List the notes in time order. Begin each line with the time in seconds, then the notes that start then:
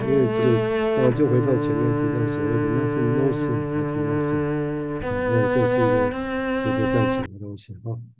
0.00 A3
1.12 D3
5.02 B3
6.12 C4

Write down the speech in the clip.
因为这个。当然，就回到前面提到所谓的那是 nothing 还是 nothing 啊？我想这是一个值得再想的东西啊。